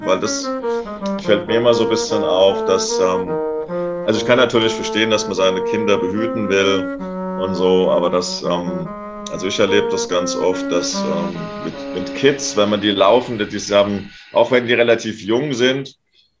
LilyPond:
\new Staff \with { instrumentName = "bassoon" } { \time 4/4 \tempo 4 = 146 dis'8 cis'8 c'8 ais8 gis8 g8 f8 dis8 | ais4 dis4 a4 ais4 | dis4 f4 ais,4 a4~ | a4 ais2 c'4 |
cis'4 fis2.~ | fis8 f8 fis8 gis2 ais8~ | ais8 c'4 cis'4 g4 gis8~ | gis8 cis2.~ cis8 | }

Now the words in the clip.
Weil das fällt mir immer so ein bisschen auf, dass, ähm, also ich kann natürlich verstehen, dass man seine Kinder behüten will und so, aber dass ähm, also ich erlebe das ganz oft, dass ähm, mit, mit Kids, wenn man die laufen, die haben, auch wenn die relativ jung sind,